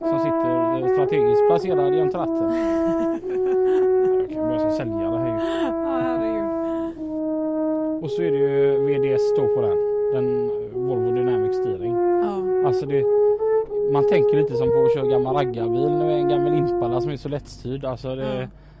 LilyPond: \new Staff \with { instrumentName = "horn" } { \time 4/4 \tempo 4 = 112 e'4. fis'8 gis'4 fis'4 | e'2 fis'2 | dis'4 e'2.~ | e'4 dis'2 gis'4~ |
gis'1 | fis'2 f'4 fis'4 | gis'4 a'8 gis'4. ais'4 | gis'8 fis'8 f'2. | }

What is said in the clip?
som sitter eh, strategiskt placerad jämte ratten. Ja, jag kan börja som säljare här ju. Ja, herregud. Och så är det ju VDS då på den. Den eh, Volvo Dynamic Steering. Ja. Alltså det man tänker lite som på att köra gammal raggarbil nu en gammal Impala som är så lättstyrd. Alltså det,